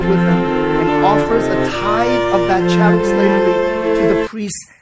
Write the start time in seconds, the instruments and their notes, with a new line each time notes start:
0.00 cello F3, viola C4, violin F4 A4
0.45 cello D#3
0.85 cello D3, viola D4
1.27 cello C3, viola D#4
1.70 cello A#2, viola F4, violin A#4 D5
2.56 cello F3, violin A4 C5
3.02 cello G3
3.42 cello A3
3.83 viola E4